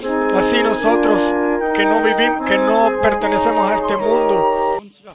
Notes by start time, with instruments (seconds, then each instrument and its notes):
0.00 bassoon C4, saxophone D#4, horn G#4, flute G#5
0.78 bassoon D4, horn A#4
0.84 saxophone F4
1.60 bassoon D#4, saxophone D#4, flute G5
2.38 bassoon C4, horn C5, flute G#5
2.78 saxophone G#4
2.99 bassoon G#3
3.19 bassoon D#4, horn C#5, flute A#5
3.82 flute C6
3.98 bassoon D#3, saxophone G4, flute A#5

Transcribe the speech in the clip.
Así nosotros que no vivimos, que no pertenecemos a este mundo.